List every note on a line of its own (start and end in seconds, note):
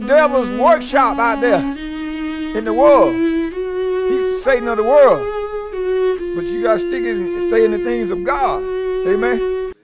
0.00 0.89 B3
0.89 1.75 C#4
1.75 2.64 D#4
2.65 3.51 E4
3.51 4.40 F#4
4.44 5.72 G#4
5.72 6.16 F#4
6.18 8.39 F4
8.39 9.71 F#4